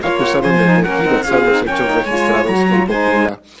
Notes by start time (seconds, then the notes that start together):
0.00 A#3 F4 C#5 F5
0.20 F#5
0.41 F3 C5 G#5
0.63 D#4
0.82 A#3 C#4 A#4 F#5
1.03 C4 D#4
1.23 C#4 F4 G#4 F5
1.44 C4 D#4
1.63 A#3 C#4 C#5 G5
1.85 D#4
2.04 G#3 F4 G#5
2.47 F#3 F#4 A#5
2.67 F4
2.87 G#3 D#4 C5 G#5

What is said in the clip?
acusaron de tergiversar los hechos registrados en Cocula.